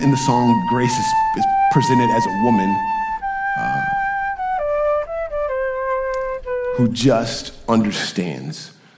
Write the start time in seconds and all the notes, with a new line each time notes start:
0.00 A#5
0.90 A5
1.38 G5
1.72 A#5
2.27 A5
3.21 G5
4.36 F#5
4.58 D5
5.06 E5
5.30 D5
5.48 C5
6.45 B4